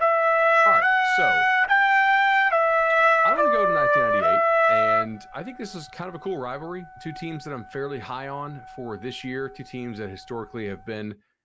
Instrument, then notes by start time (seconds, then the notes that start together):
trumpet
0.00 E5
0.81 F#5
1.67 G5
2.51 E5
3.36 D5
4.21 E5
5.05 F#5